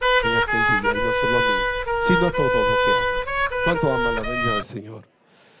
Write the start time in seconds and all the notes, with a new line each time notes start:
0.01 B4
0.22 A#4
0.47 G#4
0.83 A#4
0.93 B4
1.85 A#4
2.33 B4
3.26 C#5
3.51 B4
3.74 A#4
4.22 D#5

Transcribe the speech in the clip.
en aquel día. Y no solo a mí, sino a todos los que aman. ¿Cuánto aman la venida del Señor?